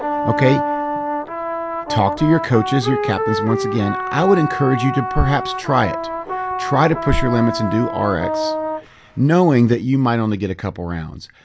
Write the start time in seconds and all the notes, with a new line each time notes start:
0.00 D4
1.27 E4
1.87 D4
2.17 E4
2.53 F#4
2.83 G#4
3.16 A4
3.47 G4
3.78 F#4
5.64 E4
6.28 F#4
6.94 E4
8.19 D#4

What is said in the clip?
okay, talk to your coaches, your captains once again. I would encourage you to perhaps try it. Try to push your limits and do RX, knowing that you might only get a couple rounds,